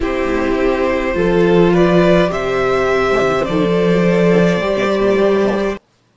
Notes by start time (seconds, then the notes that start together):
0.00 C4 E4 G4 C5
1.14 F3 F4 A4
1.73 B4 D5
2.27 C3 G4 C5 E5
3.44 F3 A4 D5
4.60 G3 G4